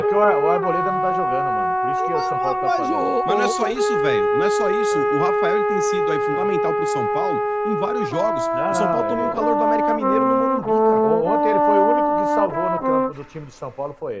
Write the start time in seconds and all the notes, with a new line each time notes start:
0.00 G#4
0.62 F#4
3.75 G#4
8.11 E4
9.39 D4
9.99 C4
10.64 A3
11.24 D4
12.49 E4
12.80 C4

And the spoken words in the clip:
É que o, Arboleda não tá jogando, mano. Por isso que mas, o São Paulo tá mas, o, mas não é só isso, velho. Não é só isso. O Rafael ele tem sido aí fundamental pro São Paulo em vários jogos. Não, o São Paulo tomou é... um calor do América Mineiro no Morumbi, cara. Ontem ele foi o único que salvou no campo do time do São Paulo, foi